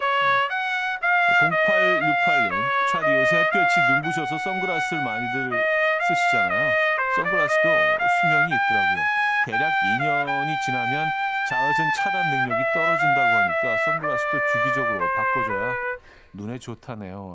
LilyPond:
\new Staff \with { instrumentName = "trumpet" } { \time 4/4 \tempo 4 = 120 cis''4 fis''4 f''4 dis''4 | f''4 cis''4 dis''4 f''4 | fis''2. dis''4 | f''4 dis''4 c''8 d''8 dis''4 |
f''4 g''4 gis''4 g''4 | f''8 g''2~ g''8 a''4 | g''4 e''4 f''4 e''4 | d''2 c''4 b'4 | }